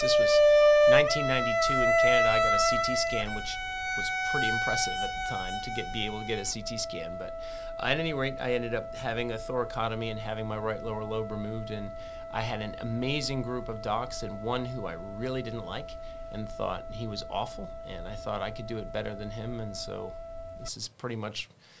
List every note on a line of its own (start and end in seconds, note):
0.00 1.07 D5
1.07 3.25 E5
3.26 6.52 F#5
6.52 20.68 E5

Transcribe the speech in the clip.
This was 1992 in Canada. I got a CT scan, which was pretty impressive at the time to get be able to get a CT scan. But at any rate, I ended up having a thoracotomy and having my right lower lobe removed and I had an amazing group of docs and one who I really didn't like and thought he was awful, and I thought I could do it better than him, and so this is pretty much.